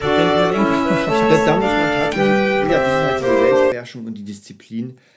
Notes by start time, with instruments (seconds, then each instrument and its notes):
0.00 double bass D4, saxophone F#4, clarinet A4, violin D5
0.51 double bass C#4, saxophone E4, violin E5
0.83 clarinet B4
1.07 double bass A3, saxophone A4, clarinet C#5
1.60 double bass D4, clarinet D5, violin F5
2.11 double bass G3, saxophone G4, clarinet B4, violin G5
2.68 double bass C4, clarinet C5, violin E5
3.19 double bass A#3, saxophone E4, clarinet G4, violin C5
3.49 saxophone D4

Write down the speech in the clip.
Und den, den Körper verlassen. Da, da muss man tatsächlich, gesagt, das ist halt diese Selbstbeherrschung und die Disziplin,